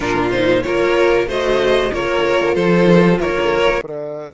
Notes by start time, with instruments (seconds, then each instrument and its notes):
0.00 cello A#2, viola D4, violin F4 A#4
0.30 viola D#4, violin C5
0.62 cello A#3, viola F4, violin A#4 C#5
1.26 cello A3, viola F#4, violin C5 D#5
1.92 cello A#3, viola F4, violin A#4 C#5
2.54 cello F3, violin A4 C5
3.19 cello A#3, violin A#4 C#5